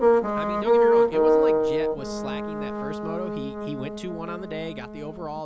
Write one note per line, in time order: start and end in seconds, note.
0.00 0.22 A#3
0.22 0.64 G#3
0.64 1.07 A#3
1.11 1.96 D#3
1.96 5.41 G#3